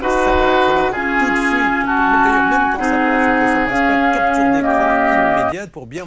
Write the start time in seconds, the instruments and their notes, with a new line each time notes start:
0.00 bassoon D#4, clarinet F#4, oboe B4, flute F#5
0.91 clarinet C#4, bassoon F4, oboe G#4, flute G#5
1.86 oboe F#4, bassoon F#4, flute A5
2.31 flute G#5
2.75 bassoon C4, clarinet D#4, oboe G#4, flute F#5
3.68 bassoon C#4, clarinet C#4, flute F5
4.61 clarinet A#3, oboe G4, flute D#5